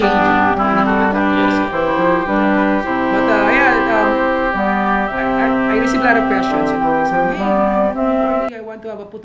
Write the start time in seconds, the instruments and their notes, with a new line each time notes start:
0.00 bassoon G2, clarinet B3, oboe D4, flute G4
0.55 bassoon G3, clarinet C4, oboe E4
0.85 oboe F#4, flute A4
1.11 clarinet D4, oboe G4, flute B4
1.71 bassoon E3, clarinet E4, flute C5
1.97 bassoon F3
2.26 bassoon G3, clarinet D4, flute B4
2.83 bassoon C3, clarinet E4, flute C5
3.99 bassoon C4
4.52 bassoon G3, clarinet B3, flute D5
5.07 bassoon C3, clarinet C4, flute E5
6.48 bassoon D3
6.79 bassoon E3, flute G5
7.10 bassoon F3
7.36 bassoon G3, clarinet B3, flute D5
7.93 clarinet C4, bassoon C4, flute E5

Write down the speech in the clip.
changing. You know, you need to adapt Yeah, also. yeah. You know, you need to adapt. But uh, yeah, um, I, I, I receive a lot of questions. You know, they say, "Hey, you know, uh, Orly, I want to have a put